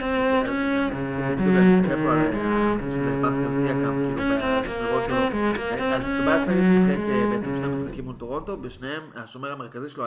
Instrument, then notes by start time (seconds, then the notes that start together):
cello
0.00 C4
0.45 C#4
0.92 C#3
1.37 F#3
1.86 D#3
2.32 G#3
2.79 C#3
4.18 C#4
4.40 C4
4.66 A#3
5.10 C4
5.32 G#3
5.56 A#3
5.78 C4
6.01 C#4
6.47 F#3
6.96 G#3
7.41 C#3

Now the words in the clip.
אז אה, זה מצחיק, בדיוק אני מסתכל פה על אה, הנושא של פסקל סיאקאם, כאילו, והשמירות שלו. אה, אז טוביאס האריס שיחק אה, בעצם שני משחקים מול טורונטו, בשניהם השומר המרכזי שלו